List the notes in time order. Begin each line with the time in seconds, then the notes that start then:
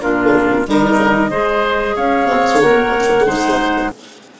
0.00 A#2 D4 F4 A#4
0.66 G3 D#4 A#4 D#5
1.30 G#3 G#4 C5
1.95 C#4 C#5 F5
2.29 C4
2.60 A#3 A#4 F#5
3.26 G#3 D#4 C5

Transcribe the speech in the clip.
argumenteren van we gaan het zo doen, we gaan het verdoofd slachten.